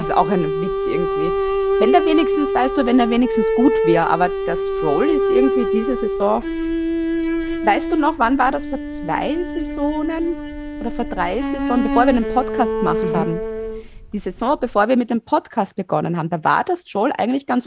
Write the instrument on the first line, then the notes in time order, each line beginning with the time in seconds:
viola
0.00 G4
3.22 A4
4.00 G4
6.42 E4
8.19 D4
11.38 C#4
12.20 A3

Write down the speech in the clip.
ist auch ein Witz irgendwie. Wenn der wenigstens, weißt du, wenn er wenigstens gut wäre, aber der Stroll ist irgendwie diese Saison. Weißt du noch, wann war das? Vor zwei Saisonen oder vor drei Saisonen, bevor wir einen Podcast gemacht haben? die Saison, bevor wir mit dem Podcast begonnen haben, da war das Stroll eigentlich ganz